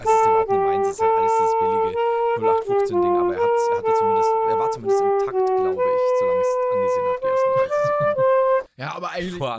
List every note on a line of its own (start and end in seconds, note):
0.03 0.45 A4
0.45 0.93 G4
0.98 1.92 A4
1.92 2.39 A#4
2.39 2.63 A4
2.64 2.88 G4
2.88 3.34 F4
3.34 3.81 A#4
3.81 4.77 A4
4.82 5.28 G4
5.28 5.75 F#4
5.75 7.19 B4
7.20 7.68 C5
7.68 8.14 D5
8.14 8.62 C5